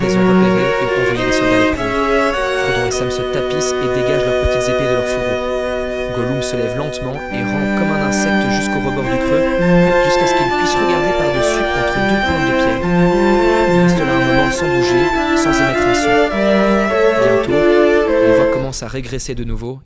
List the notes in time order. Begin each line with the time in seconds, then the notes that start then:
0.00 F#3 F#4 A#4 C#5
0.59 F#4
0.88 F4
1.15 D#4 C5 D#5
1.75 C#4 G#4 C#5 E5
2.33 A#3 F#4 F#5
2.88 B3 B4 D#5
7.14 G5
7.29 G3 D4
9.03 C4 E4 C5
9.58 F3 F4 A5
9.90 F4
10.18 E4
10.49 D4 D5
10.75 C4
11.04 A#3
11.33 A3 G5
11.65 A#3
11.95 G3
12.22 C4 E4 C5
12.80 F3 F4 A5
13.11 G3
13.38 A3
13.67 F3
13.95 C4 E4 G5
14.54 F4 A5
14.85 E4
15.12 D4 E4 E5
15.43 C#4 G5
15.72 D4 F4 F5
16.00 A4 D5
16.30 G3 A#4 E5
16.88 A3 A4 C#5
17.18 G4
17.46 D4 F4 A4 D5
18.04 A3 E4 C5